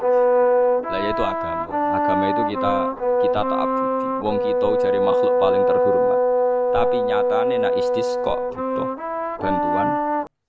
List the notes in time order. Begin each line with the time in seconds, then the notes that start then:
0.00 B3
0.83 E4
1.70 D4
2.52 C4
2.98 B3
3.39 C4
4.27 B3
8.54 C4
8.96 E4
9.41 D4